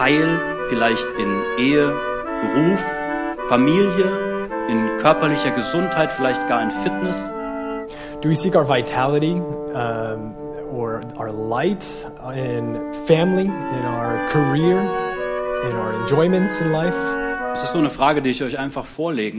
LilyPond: <<
  \new Staff \with { instrumentName = "flute" } { \time 4/4 \tempo 4 = 107 d''2 cis''4 d''4 | e''4 fis''4 d''2 | c''4 d''4 e''4 g''4 | fis''8 e''4. fis''2~ |
fis''1~ | fis''2.~ fis''8 g''8 | a''4 g''4 fis''4 d''4 | cis''4 b'4 cis''4 dis''4 | }
  \new Staff \with { instrumentName = "oboe" } { \time 4/4 a'4 b'4 cis''4 b'4 | a'2 b'2 | a'4 g'2. | b'4 a'2.~ |
a'1~ | a'1~ | a'4 d''4 cis''4. b'8 | ais'4 gis'4 fis'2 | }
  \new Staff \with { instrumentName = "clarinet" } { \time 4/4 fis'1 | e'4 d'8 e'8 fis'4 g'4 | e'4 d'4 c'4 d'4~ | d'4 cis'4 d'2~ |
d'1~ | d'1 | e'4 d'8 e'8 fis'2~ | fis'4 dis'4 cis'4 b4 | }
  \new Staff \with { instrumentName = "bassoon" } { \time 4/4 d'4 b4 ais4 b4 | cis'4 d'4 b4 g4 | a4 b4 c'4 b4 | g4 a4 d2~ |
d1~ | d2 d'2 | cis'4 b4 ais4 b4 | fis4 gis4 ais4 b4 | }
>>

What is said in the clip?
Heil vielleicht in Ehe, Beruf, Familie, in körperlicher Gesundheit, vielleicht gar in Fitness? Do we seek our vitality um, or our light in family, in our career, in our enjoyments in life? Das ist so eine Frage, die ich euch einfach vorlegen